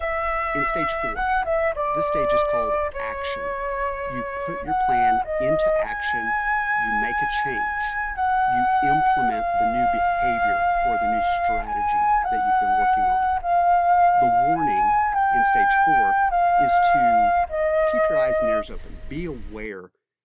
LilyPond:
\new Staff \with { instrumentName = "flute" } { \time 4/4 \tempo 4 = 103 e''2 fis''8 e''8 d''4~ | d''4 cis''2. | fis''4 dis''4 gis''2~ | gis''2 fis''2 |
f''1 | gis''4 fis''2 f''4~ | f''4 gis''4 g''2 | f''2 dis''2 | }